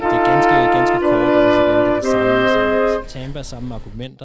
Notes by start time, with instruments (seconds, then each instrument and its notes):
0.00 bassoon D#4, clarinet F4, oboe A4, flute F5
1.01 bassoon D4, oboe B4, flute D5
2.00 bassoon C4, clarinet G4, oboe C5, flute D#5
2.50 clarinet G#4